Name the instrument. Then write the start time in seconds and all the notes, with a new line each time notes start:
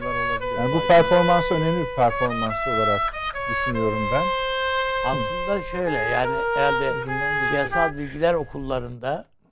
oboe
0.00 C#5
0.40 B4
2.09 C#5
2.29 D#5
2.49 E5
3.12 D#5
3.33 C#5
3.73 C5
5.85 G#4
6.22 A#4
7.07 G#4
7.70 G4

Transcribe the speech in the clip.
Olabilir. Yani bu Biden- performans önemli bir performans olarak düşünüyorum ben. Aslında şöyle yani herhalde siyasal bilgiler okullarında